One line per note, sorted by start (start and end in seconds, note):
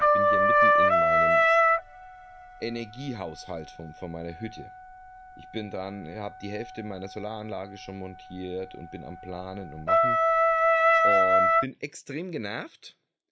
0.00 0.89 D5
0.89 1.77 E5
1.77 9.83 F#5
9.87 11.65 E5